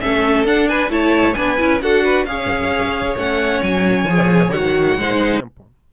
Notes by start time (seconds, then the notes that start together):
0.00 A3 C#4 A4 E5
0.44 D4 F#5
0.68 B4 G#5
0.89 A3 E4 C#5 A5
1.33 B3 D4 B4 G#5
1.57 C#4 E4
1.81 D4 F#4 A4 F#5
2.04 B4
2.25 C#4 G#4 C#5 F5
3.15 A3 C#4 F#5
3.62 F#3 G#5
4.04 F3 G#4
4.50 D#3 F#4 F#5
4.97 G#3 D#4 C5